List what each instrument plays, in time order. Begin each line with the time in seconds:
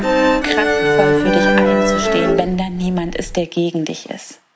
0.00 cello C4 D#4, horn C5, violin A5
0.40 cello D4, violin F#5
0.46 horn A4
0.82 cello D3
1.22 cello G3, horn B4, violin G5
1.64 violin E5
2.02 cello A3 C#4, horn A4
2.24 horn G4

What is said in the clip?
kraftvoll für dich einzustehen, wenn da niemand ist, der gegen dich ist.